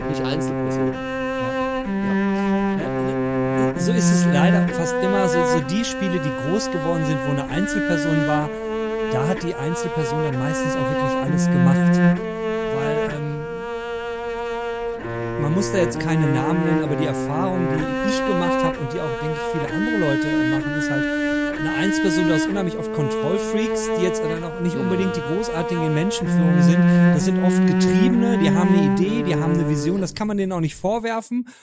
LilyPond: \new Staff \with { instrumentName = "cello" } { \time 4/4 \tempo 4 = 64 c4 c'4 g4 c4 | f4 b4 c'2 | d'4 a4 ais4 c'4 | f4 a4 ais2 |
ais,4 dis4 c4 c'4 | ais4 dis'4 d'4 dis'4 | a2 ais2 | f4 fis4 g4 d4 | }